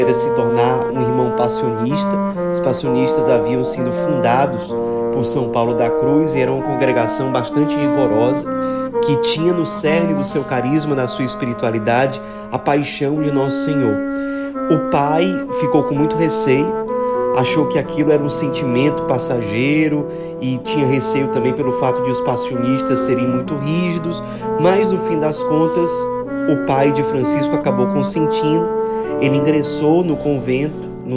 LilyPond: \new Staff \with { instrumentName = "bassoon" } { \time 4/4 \tempo 4 = 64 ais4 a4 g8 f8 dis4 | f4 ais,4 dis4 dis'4 | d'4 c'8 ais8 gis8 g8 gis4~ | gis2 cis'4. c'8 |
cis'8 b8 a4 b4 e4~ | e2 a4 b4 | c'4 gis4 a4 b4 | cis'8 a8 d'8 g8 a4 d4 | }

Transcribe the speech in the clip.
era se tornar um irmão passionista. Os passionistas haviam sido fundados por São Paulo da Cruz e era uma congregação bastante rigorosa que tinha no cerne do seu carisma, da sua espiritualidade, a paixão de Nosso Senhor. O pai ficou com muito receio, achou que aquilo era um sentimento passageiro e tinha receio também pelo fato de os passionistas serem muito rígidos, mas no fim das contas, o pai de Francisco acabou consentindo. Ele ingressou no convento, no